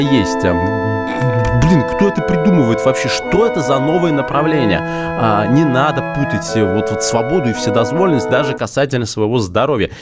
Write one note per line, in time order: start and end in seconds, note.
0.00 1.09 C4
0.00 3.21 E4
0.00 1.09 A4
0.00 2.16 A5
1.09 2.16 B3
1.09 2.16 B4
2.16 3.23 A3
2.16 3.22 C5
2.16 4.30 F#5
3.22 4.30 B3
3.22 4.31 D#4
3.22 5.90 B4
4.31 6.46 E3
4.31 7.53 E4
4.31 6.45 G#5
5.93 6.17 C#5
6.17 6.44 D#5
6.45 7.53 A3
6.45 7.52 C#5
6.45 8.58 F#5
7.53 8.58 B3
7.53 8.58 D#4
7.53 8.06 B4
8.06 8.58 A4